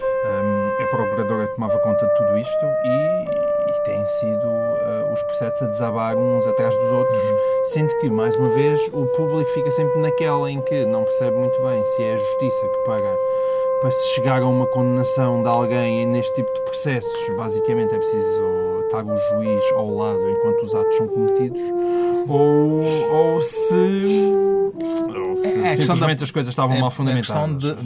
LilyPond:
\new Staff \with { instrumentName = "horn" } { \time 4/4 \tempo 4 = 74 c''2 d''4 dis''4 | d''2.~ d''8 c''8~ | c''4. ais'8 a'4 b'4~ | b'4 c''2.~ |
c''1~ | c''4 ais'8 a'2 d''8 | c''8 ais'4 a'8 g'8 f'4 a'8 | ais'4 a'8 g'4 e'8 fis'4 | }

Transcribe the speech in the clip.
hum, a procuradora que tomava conta de tudo isto e, e têm sido eh, os processos a desabar uns atrás dos outros, sendo que, mais uma vez, o público fica sempre naquela em que não percebe muito bem se é a justiça que paga para se chegar a uma condenação de alguém neste tipo de processos, basicamente é preciso estar o juiz ao lado enquanto os atos são cometidos, ou, ou se, ou se É questão simplesmente da- as coisas estavam É mal a questão fundamentadas.